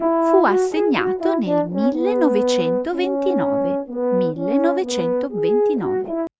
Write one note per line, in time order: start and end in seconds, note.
0.00 0.47 E4
0.47 0.71 F#4
0.71 0.96 G#4
0.97 1.20 F#4
1.20 1.44 E4
1.45 1.70 D4
1.71 1.92 C#4
1.92 2.89 B3
2.92 3.87 C#4
3.87 4.34 B3
4.34 4.81 C#4
4.81 5.29 B3
5.30 5.78 G#4
5.81 6.05 F#4
6.07 6.27 E4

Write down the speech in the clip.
fu assegnato nel 1929. 1929.